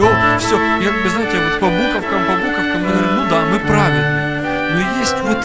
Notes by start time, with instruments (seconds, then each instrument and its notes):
0.00 double bass A2, cello C4, oboe E4 A4
0.21 cello D4
0.38 double bass A3, cello E4, oboe A4 E5
0.79 cello A4, oboe C#5
1.20 double bass D4, oboe D5 F#5
1.59 double bass B3, cello D4, oboe B4 G5
2.00 double bass C#4, cello E4, oboe A4 E5
2.41 double bass D4, cello D4, oboe F#5
2.81 double bass G3, oboe B4 E5
3.19 double bass A3, cello C#4, oboe A4
3.62 double bass D3, cello D4, oboe F#5
4.41 double bass B3, oboe G4 G5
4.79 double bass C4, cello C4, oboe E5
5.03 double bass B3
5.23 double bass A3, oboe F4 F5